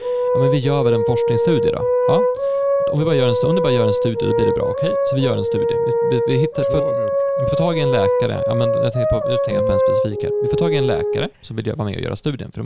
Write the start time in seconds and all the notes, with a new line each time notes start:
0.00 B4
0.62 A#4
1.77 B4
2.35 C#5
2.97 B4
4.14 A#4
4.58 B4
4.73 C#5
5.19 B4
5.34 A#4
6.52 C#5
7.71 B4
8.32 C#5
8.93 D#5
9.21 C#5
9.49 C5
10.11 G#4